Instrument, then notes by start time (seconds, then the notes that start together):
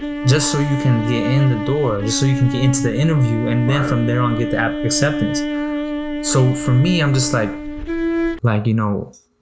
viola
0.00 D4
2.00 C#4
2.94 D4
7.87 E4